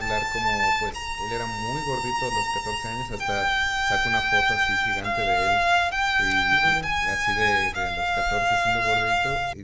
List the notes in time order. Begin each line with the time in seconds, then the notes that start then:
0.00 A5
0.94 A#5
3.19 G5
5.04 F5
5.91 G5
6.82 G#5
7.74 F5